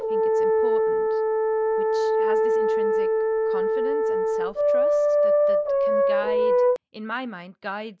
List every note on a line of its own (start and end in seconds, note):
0.00 4.53 A4
4.55 5.66 D5
5.66 6.23 C#5
6.23 6.76 B4